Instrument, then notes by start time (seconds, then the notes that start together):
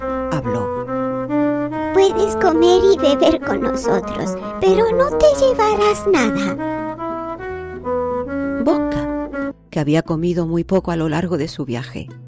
bassoon
0.00 C4
0.43 B3
0.85 C4
1.28 D4
1.70 D#4
2.08 A3
2.52 A#3
2.95 C4
3.41 C#4
3.59 C4
3.82 A#3
4.00 G#3
4.23 F#3
4.40 G#3
4.65 F#3
4.89 F3
5.09 D#3
5.29 C#3
5.71 G#3
6.14 C#4
6.56 D#4
6.97 E4
7.37 F#4
7.83 B3
8.25 C#4
8.65 D4
9.31 C#4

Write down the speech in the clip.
habló. Puedes comer y beber con nosotros, pero no te llevarás nada. Bosca, que había comido muy poco a lo largo de su viaje,